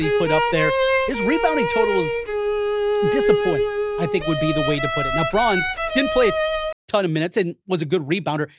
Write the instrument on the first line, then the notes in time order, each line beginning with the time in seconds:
violin
0.02 G#4
0.25 A#4
0.54 C5
1.12 A#4
2.25 G#4
4.21 D#5
4.77 E5
5.33 F#5
5.76 E5
5.89 D#5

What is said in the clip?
he put up there, his rebounding total was disappointing, I think would be the way to put it. Now, Brauns didn't play a ton of minutes and was a good rebounder.